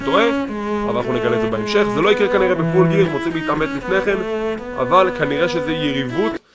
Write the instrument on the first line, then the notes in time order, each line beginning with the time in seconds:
cello
0.00 C#4
0.48 G#3
1.03 A3
1.52 G#3
2.03 B3
2.53 E3
3.06 E4
3.31 D#4
3.58 C#4
3.81 B3
4.09 A3
4.58 B3
6.09 E4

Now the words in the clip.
טועה אבל אנחנו נגלה את זה בהמשך. זה לא יקרה כנראה ב Full Gear הם רוצים להתעמת לפני כן אבל כנראה שזה יריבות